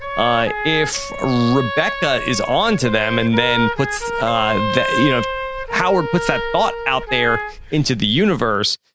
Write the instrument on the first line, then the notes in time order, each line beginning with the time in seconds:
oboe
0.00 C#5
0.45 G#4
0.93 C#5
2.82 C5
3.32 A#4
3.76 G#4
4.00 A#4
4.25 C5
5.68 A#4
7.07 G#4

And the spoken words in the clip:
uh, if Rebecca is on to them and then puts uh, that, you know, Howard puts that thought out there into the universe,